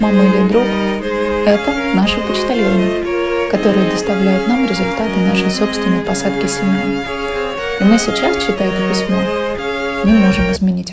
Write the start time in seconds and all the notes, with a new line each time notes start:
0.00 G#3 D#4 G#4 C5
0.51 G3 A#4 D#5
0.99 G#3 G#4 C5
1.50 C#4 F5
1.75 A#4
2.01 G#3 G#4 C5 D#5
2.24 F#4
2.52 A3 F4 F5
2.77 D#5
3.04 A#3 A#4 C#5
3.51 C4 D#4 G#4 D#5
4.03 C#4 F5
4.53 A#3 A#4
5.02 F#3 D#5
5.51 G#3 C4 G#4
6.04 C#3 C#4 F5
7.04 C#4 G#4 C#5
7.32 C4
7.57 A#3 A#4 F#5
7.80 C4 G#4 D#5
8.05 C#4 F5
8.34 C#5
8.56 F#3 A#4 D#5
9.04 G#3 G#4 C5
9.57 C#4 C#5 F5
10.05 C4 A#4 G5
10.37 A#3